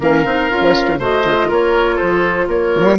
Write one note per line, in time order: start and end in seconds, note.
0.00 0.24 A#3
0.00 0.25 C#4
0.00 0.98 A#4
0.00 1.01 F5
0.25 0.50 C4
0.25 0.49 D#4
0.49 0.99 C#4
0.49 0.99 F4
0.98 1.49 A3
0.98 1.23 F#4
0.98 1.48 C5
0.98 1.51 D#5
1.23 2.96 F4
1.48 1.99 A#3
1.48 1.95 A#4
1.48 1.97 C#5
1.95 2.47 F3
1.95 2.45 A4
1.95 2.47 C5
2.47 2.96 A#3
2.47 2.96 A#4
2.47 2.96 C#5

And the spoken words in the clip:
day Western Turkey. And when